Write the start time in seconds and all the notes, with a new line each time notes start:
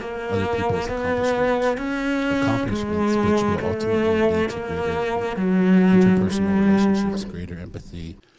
0.00 A#3
0.88 B3
1.77 C#4
2.69 G#3
3.59 A3
4.49 A#3
5.36 F#3
6.31 G3